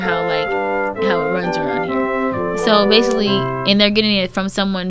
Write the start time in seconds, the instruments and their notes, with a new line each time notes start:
0.00 tuba A3, trombone A4, horn C5, trumpet F5
0.45 tuba G3, trombone D4, horn B4
0.94 tuba A3, trombone C4, horn C5, trumpet E5
1.15 trumpet F5
1.42 tuba B3, trombone D4, horn G4, trumpet G5
1.67 trumpet F5
1.87 trombone C4, tuba C4, trumpet E5
2.32 tuba F3, horn A4, trumpet D5
2.58 trombone B3
2.69 trombone A3
2.78 tuba G3, trombone B3, horn G4
3.25 tuba C3, trombone E4, trumpet C5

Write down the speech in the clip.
how like how it runs around here. So basically, and they're getting it from someone